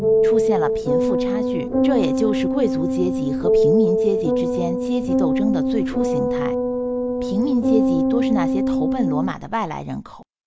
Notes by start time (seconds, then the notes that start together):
0.00 A3
0.86 B3
1.72 C4
3.42 A3
4.24 B3
5.07 C4
5.94 B3
7.61 C4